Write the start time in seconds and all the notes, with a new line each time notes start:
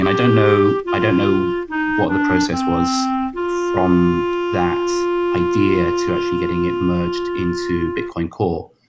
0.00 G4
0.84 F4
1.68 D#4
2.07 D4
2.49 C4
3.33 F4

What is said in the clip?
And I don't know, I don't know what the process was from that idea to actually getting it merged into Bitcoin Core,